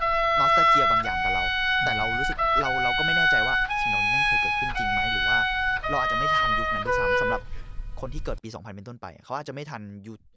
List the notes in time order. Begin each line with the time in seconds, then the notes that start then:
0.00 E5
1.03 F#5
2.37 E5
2.64 F#5
3.68 G#5
4.74 F#5
5.83 D#5
6.85 B4